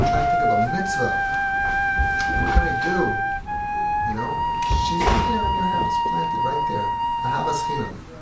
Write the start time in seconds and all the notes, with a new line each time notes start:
0.00 F5
0.65 G5
3.45 G#5
4.15 A#5